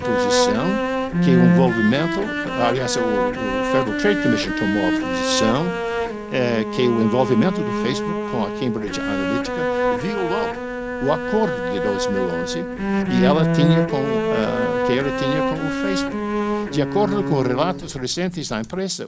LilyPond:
\new Staff \with { instrumentName = "cello" } { \time 4/4 \tempo 4 = 108 b4 c'4 f4 f'8 e'8 | d'8 c'8 b4 c'4 d'4 | dis'4 c'4 ais4 gis4~ | gis1 |
cis'4 b4 ais4 b4~ | b2. g8 fis8 | e4 a4 b4 c'4 | cis'4 gis4 cis2 | }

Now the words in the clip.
posição que o envolvimento, aliás, o, o Federal Trade Commission tomou a posição é, que o envolvimento do Facebook com a Cambridge Analytica violou o acordo de 2011 e ela tinha com uh, que ele tinha com o Facebook. De acordo com relatos recentes da empresa,